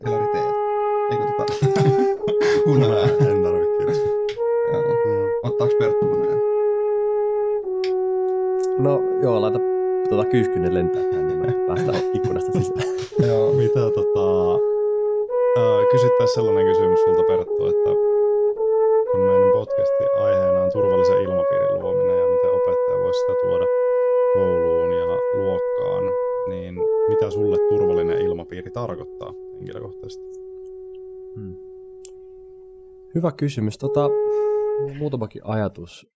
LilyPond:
\new Staff \with { instrumentName = "horn" } { \time 4/4 \tempo 4 = 55 gis'4. g'8 gis'2 | ais'4 gis'2 fis'4~ | fis'1 | gis'2 b'4 a'4 |
gis'4 a'8 b'8 cis''4 b'8 cis''8 | b'1~ | b'8 a'8 gis'4 fis'2~ | fis'2. gis'4 | }